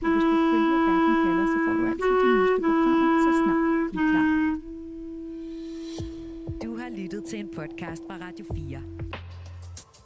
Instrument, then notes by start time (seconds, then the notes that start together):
clarinet
0.02 E4
1.98 F#4
2.59 E4
3.94 D#4
4.57 E4